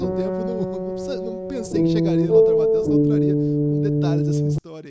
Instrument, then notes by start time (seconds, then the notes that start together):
tuba
0.00 F#3
1.73 E3
2.28 A3
2.84 D3